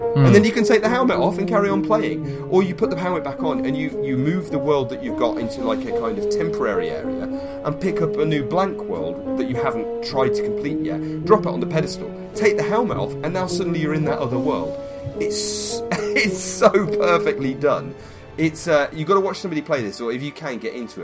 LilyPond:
\new Staff \with { instrumentName = "tuba" } { \time 4/4 \tempo 4 = 107 ais4 gis8 fis8 f4 dis4 | cis4 cis'4 c'4 gis4 | cis'4 dis'8 cis'8 c'8 ais8 gis4 | ais8 c'8 cis'4 gis2 |
cis'8 c'8 ais4 gis4 dis4 | f4 fis4 gis4 cis4 | f4 ais8 c'8 cis'4 gis4 | ais8 gis8 fis4 gis4 cis4 | }